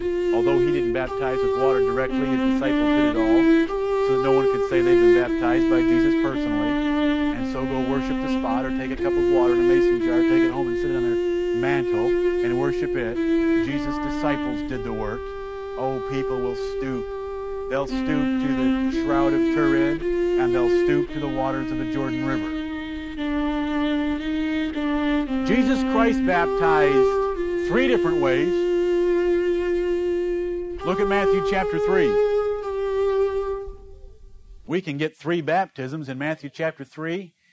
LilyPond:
\new Staff \with { instrumentName = "viola" } { \time 4/4 \tempo 4 = 57 f'4 g'4 c'8 d'8 e'8 g'8~ | g'8 f'8 e'4 d'4 c'4~ | c'8 f'4 e'8 f'2~ | f'8 e'8 d'4 g'2~ |
g'4 c'4 e'4 f'4 | dis'2 d'4 dis'8 d'8 | c'4 g'4 f'2~ | f'4~ f'16 g'8. gis'4 g'4 | }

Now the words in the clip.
although he didn't baptize with water directly, his disciples did it all, so that no one could say they'd been baptized by Jesus personally, and so go worship the spot or take a cup of water in a mason jar, take it home and sit it on their mantle and worship it. Jesus' disciples did the work. Oh, people will stoop. They'll stoop to the shroud of Turin and they'll stoop to the waters of the Jordan River. Jesus Christ baptized three different ways. Look at Matthew chapter 3. We can get three baptisms in Matthew chapter 3